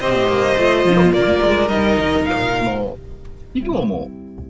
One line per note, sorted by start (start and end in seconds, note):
0.00 0.27 C4
0.00 0.57 G4
0.00 1.12 C5
0.00 1.12 D#5
0.27 0.55 A#3
0.57 0.85 A3
0.57 1.68 F4
0.85 1.12 F3
1.12 1.40 A#3
1.12 2.83 A#4
1.12 1.69 D5
1.41 1.69 G#3
1.68 1.97 G3
1.68 2.80 D#4
1.68 2.24 D#5
1.98 2.26 D#3
2.24 2.83 A#2
2.24 2.80 F5